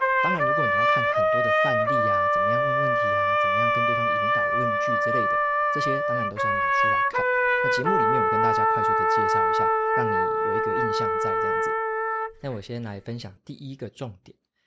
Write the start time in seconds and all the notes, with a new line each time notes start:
0.00 C5
0.39 D5
1.13 D#5
1.86 D5
6.36 C#5
7.13 B4
7.84 A4